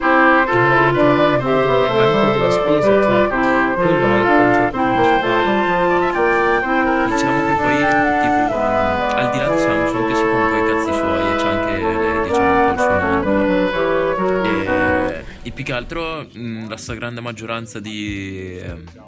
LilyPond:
<<
  \new Staff \with { instrumentName = "flute" } { \time 4/4 \tempo 4 = 127 c''2 d''4 e''4~ | e''4 d''2 c''4~ | c''4 f''4 g''4 a''4~ | a''4 g''2 a''4~ |
a''8 g''8 fis''4 e''4 d''4~ | d''4 cis''2 e''4~ | e''4 cis''4 fis''4 d''8 cis''8 | b'4 cis''2 b'4 | }
  \new Staff \with { instrumentName = "oboe" } { \time 4/4 g'4 a'4 b'4 c''4~ | c''2 b'4 g'4 | a'2 c''2~ | c''8 d''16 e''16 d''4 c''8 ais'8 a'4~ |
a'2 b'2 | gis'4 a'2 b'4~ | b'4 a'4 d''4 fis'4 | b'2 ais'4 fis'4 | }
  \new Staff \with { instrumentName = "clarinet" } { \time 4/4 e'4 f'2 g'4 | a'2 g'8 f'8 e'4 | f'2 e'4 f'4~ | f'2 e'2 |
d'2 b2 | e'1~ | e'2 cis'4 b8 cis'8 | d'4 g'4 fis'8 e'8 dis'4 | }
  \new Staff \with { instrumentName = "bassoon" } { \time 4/4 c'4 f'8 e'8 d'4 c'8 b8 | a8 g8 f8 d8 g4 c4 | f8 g8 d'4 c'8 ais8 a8 g8 | f4 ais4 c'4 cis'4 |
d'2 gis2 | e4 a2 gis4~ | gis4 a4 ais4 b8 a8 | g8 fis8 e4 fis4 b,4 | }
>>